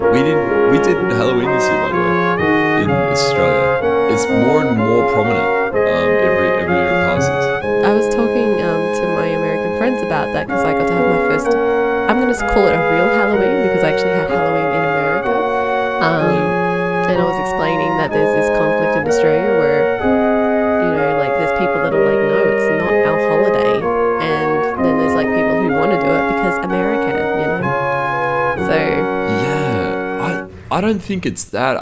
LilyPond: <<
  \new Staff \with { instrumentName = "trumpet" } { \time 4/4 \tempo 4 = 63 ais'4. c''8 cis''8 dis''8 f''4 | fis''4 f''4 dis''4 f''8 fis''8 | gis''2. f''4 | fis''4 f''4 fis''4 f''4 |
fis''4 gis''4 ais''4 gis''4 | fis''2 f''4 dis''4~ | dis''4 cis''4 dis''4 f''4 | fis''4 gis''4 fis''2 | }
  \new Staff \with { instrumentName = "horn" } { \time 4/4 f'4 fis'4 gis'4 cis''8 c''8 | ais'4 gis'8 ais'8 c''4 cis''4 | c''2. gis'4 | ais'4 b'4 cis''2~ |
cis''2. c''4 | cis''4 dis''4 cis''2 | c''4 ais'4 gis'2 | ais'4 cis''8 b'8 ais'2 | }
  \new Staff \with { instrumentName = "trombone" } { \time 4/4 cis'4. dis'8 f'8 fis'8 gis'4 | cis'8 dis'8 f'8 fis'8 gis'2 | dis'2. cis'4~ | cis'4 gis'4 ais'4 gis'4 |
fis'4 gis'4 fis'8 f'8 dis'4 | ais'4 gis'2 ais'4 | gis'4 f'8 fis'8 f'8 dis'8 cis'4~ | cis'8 dis'8 f'4 cis'2 | }
  \new Staff \with { instrumentName = "tuba" } { \time 4/4 ais8 gis8 fis4 f8 dis8 cis4 | ais8 c'8 cis'4 gis8 fis8 f8 cis8 | gis2. cis'8 b8 | ais4 gis4 fis4 cis'4 |
ais4 f4 fis4 gis4 | ais4 c'4 cis'4 g4 | gis4 ais4 c'4 cis'4~ | cis'4 cis4 fis2 | }
>>